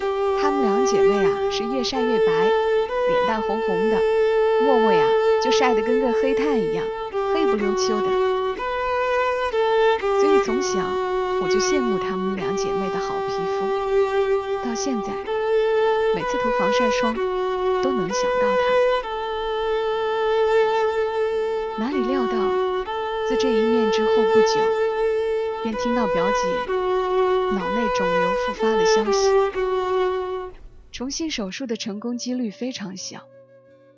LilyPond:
\new Staff \with { instrumentName = "violin" } { \time 4/4 \tempo 4 = 63 g'2 a'4 b'8 a'8~ | a'2.~ a'8 g'8 | fis'4 b'4 a'8 g'8 fis'4~ | fis'4 g'2. |
a'4 b'4 fis'4 b'4 | a'2. fis'4 | a'2. b'4 | fis'4 b'4 a'8 g'8 fis'4 | }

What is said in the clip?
：“她们两姐妹啊，是越晒越白，脸蛋红红的；默默呀，就晒得跟个黑炭一样，黑不溜秋的。”所以从小我就羡慕她们两姐妹的好皮肤，到现在，每次涂防晒霜都能想到她们。哪里料到，自这一面之后不久，便听到表姐脑内肿瘤复发的消息。重新手术的成功几率非常小，